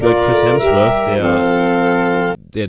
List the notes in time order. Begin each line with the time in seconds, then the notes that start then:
0.00 A#3 F4 A#4 D5
0.31 A3
0.58 G3 G4 E5
1.18 F3 C4 A4 F5